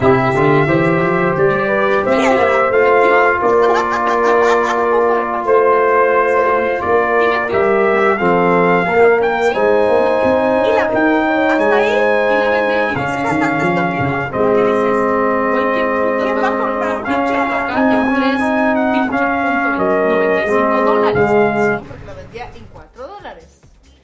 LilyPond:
<<
  \new Staff \with { instrumentName = "trumpet" } { \time 4/4 \tempo 4 = 88 e''2 d''4 e''4 | f''4 d''2. | c''2 d''4 e''4 | f''4. g''8 gis''2 |
g''4 gis''2 f''4~ | f''4 dis''2.~ | dis''4 f''4 gis''4. fis''8 | f''4 dis''2 f''4 | }
  \new Staff \with { instrumentName = "horn" } { \time 4/4 g'4 c''4. b'8 c''4~ | c''4 ais'2. | c''2 ais'2 | a'4 ais'4 c''2 |
ais'8 cis''4 c''4. gis'4~ | gis'1~ | gis'1~ | gis'4 ais'4 gis'2 | }
  \new Staff \with { instrumentName = "trombone" } { \time 4/4 e'8 f'8 g'2. | f'1~ | f'2. g'4 | c'4 ais4 dis'2~ |
dis'2. cis'4~ | cis'4 c'2.~ | c'4 cis'4 dis'8 cis'8 dis'4 | cis'2 c'4 gis4 | }
  \new Staff \with { instrumentName = "tuba" } { \time 4/4 c8 d8 e8 f8 g4 c'8 ais8 | a4 ais2. | a2 ais4 g4 | f4 ais4 gis8 ais8 c'8 cis'8 |
dis'4 gis2 cis8 dis8 | f8 cis8 gis2.~ | gis4 cis'4 c'2 | cis'4 fis4 gis4 cis4 | }
>>